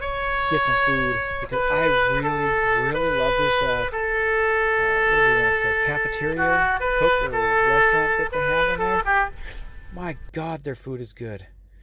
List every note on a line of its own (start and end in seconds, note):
0.00 1.46 C#5
1.51 2.22 B4
2.22 2.93 A4
2.93 3.91 B4
3.92 6.36 A4
6.36 6.80 F#4
6.80 7.28 B4
7.32 8.29 A4
8.31 8.78 B4
8.78 9.02 A4
9.05 9.29 G4